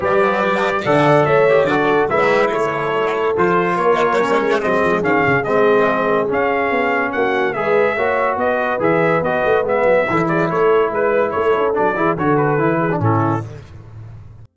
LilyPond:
<<
  \new Staff \with { instrumentName = "trumpet" } { \time 4/4 \tempo 4 = 143 d''2 fis''4 e''4 | d''4 e''4 cis''2 | c''4 cis''2 dis''4 | f''4 dis''2 f''4~ |
f''4 fis''4 e''2 | dis''4 e''4 dis''4 e''4~ | e''8 d''8 cis''4 b'4 cis''4 | d''4 cis''8 b'4. a'4 | }
  \new Staff \with { instrumentName = "horn" } { \time 4/4 b'2 d''4 cis''4 | a'4 b'4 a'2~ | a'4 ais'2 gis'4~ | gis'1~ |
gis'4 fis'4 b'4 cis''4 | b'1 | a'8 gis'8 a'4 b'4 a'4~ | a'8 gis'8 a'4. gis'8 e'4 | }
  \new Staff \with { instrumentName = "trombone" } { \time 4/4 g'2 a'4. g'8 | fis'4 e'2. | f'2 cis'4 c'4 | cis'4 c'2 cis'4~ |
cis'2 gis'4 fis'4~ | fis'4 gis'4 fis'4 b4 | e'1 | d'8 e'8 fis'4 e'8. d'16 cis'4 | }
  \new Staff \with { instrumentName = "tuba" } { \time 4/4 g2 d4 a4 | d4 gis4 a2 | f4 ais4. gis8 fis8 f8 | dis8 cis8 gis2 cis'4 |
b4 ais4 gis4 ais4 | b4 e4 b8 a8 gis8 fis8 | e4 a4 gis4 a8 cis'8 | fis8 e8 d4 e4 a,4 | }
>>